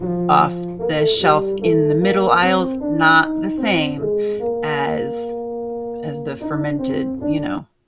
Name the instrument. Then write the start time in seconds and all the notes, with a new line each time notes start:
tuba
0.00 F3
0.79 A#3
0.96 A3
1.20 G3
1.61 A3
2.01 A#3
2.42 C4
2.81 D4
3.19 D#4
3.57 C4
3.99 G#3
4.39 A#3
6.41 D#4
6.59 D4
6.79 C4
7.21 D4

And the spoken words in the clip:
off the shelf in the middle aisles not the same as as the fermented, you know.